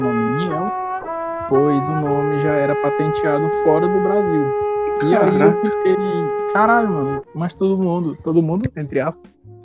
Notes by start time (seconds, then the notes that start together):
0.00 G#4
0.50 F#4
1.03 E4
1.53 F#4
2.05 G#4